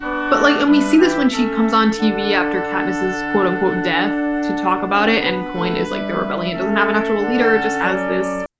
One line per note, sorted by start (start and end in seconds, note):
0.00 0.30 B3
0.00 1.28 D4
0.00 0.64 F#4
0.00 0.65 D5
0.30 0.63 A3
0.65 0.97 G3
0.65 0.97 B4
0.65 1.96 E5
0.97 1.30 E3
0.97 1.29 G4
1.29 1.97 A3
1.29 1.95 C#4
1.29 5.21 A4
1.96 3.93 D3
1.96 6.51 D4
1.96 5.88 F#5
3.93 4.89 D4
4.89 5.19 C#4
5.19 5.51 B3
5.19 6.51 B4
5.53 5.86 A3
5.89 6.54 G3
5.89 7.19 E5
6.51 7.17 A3
6.51 7.16 C#4
6.51 8.46 A4
7.16 7.81 D3
7.16 7.48 D4
7.16 7.82 F#5
7.51 8.46 C#4
7.81 8.46 F#3
7.81 8.46 D5